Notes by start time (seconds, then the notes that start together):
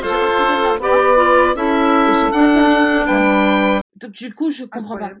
0.00 F4 A4 C5
0.79 B3 G4 B4 D5
1.16 F4
1.55 C#4 E4 A4 E5
2.32 D4 F#5
3.05 G3 B4 G5